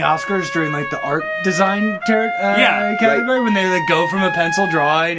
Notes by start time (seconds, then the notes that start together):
0.01 C#5
1.18 D#5
2.00 F5
3.34 A#5
4.15 G#5